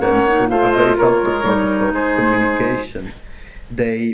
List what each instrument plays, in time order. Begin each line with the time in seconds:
0.00 bassoon A#3, clarinet C#4, oboe C#5, flute F#5
0.27 clarinet D#4
0.49 bassoon A3, clarinet F4, oboe C5, flute F5
0.72 flute D#5
0.97 bassoon A#3, oboe A#4, flute C#5
1.22 bassoon G#3
1.43 bassoon G3, clarinet D#4
1.91 bassoon G#3, oboe G#4, flute C5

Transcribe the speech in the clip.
then through a very subtle process of communication they